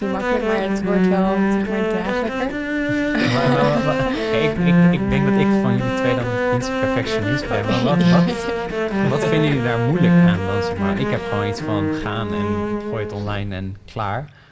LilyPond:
\new Staff \with { instrumentName = "cello" } { \time 4/4 \tempo 4 = 145 c'8 b8 a8 g8 fis4 g4 | a4 b8 c'8 d'2 | b4 c'4 a4 f4 | g2 c'4 b4 |
c'4 a8 d'8 ais8 c'8 f4 | ais4 a8 g8 a4 ais4 | f4 ais4 g8 gis8 ais4 | dis4 gis2. | }